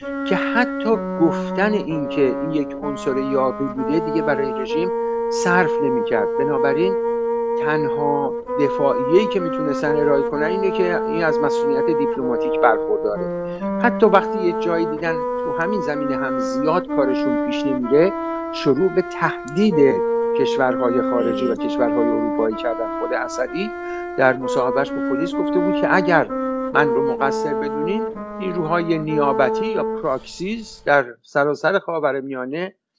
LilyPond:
\new Staff \with { instrumentName = "bassoon" } { \time 4/4 \tempo 4 = 64 cis'4 fis4 cis4 gis4 | a4 ais2.~ | ais4 b4 c'8 ais8 a4 | ais4 dis4 f8 g8 a4 |
b4 c'4 d'4 e'4 | f'4 ais4 c'4 d'4 | e'4 f'4 b8 cis'8 d'4 | c'8 ais8 a4 gis4 a4 | }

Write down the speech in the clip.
که حتی گفتن اینکه این یک عنصر یاقی بوده دیگه برای رژیم صرف نمی‌کرد. بنابراین تنها دفاعیه‌ای که می‌تونستن ارائه کنن اینه که این از مسئولیت دیپلماتیک برخورداره. حتی وقتی یک جایی دیدن تو همین زمینه هم زیاد کارشون پیش نمیره شروع به تهدید کشورهای خارجی و کشورهای اروپایی کردن. خود اسدی در مصاحبهش با پلیس گفته بود که اگر من رو مقصر بدونین نیروهای نیابتی یا پراکسیز در سراسر خاور میانه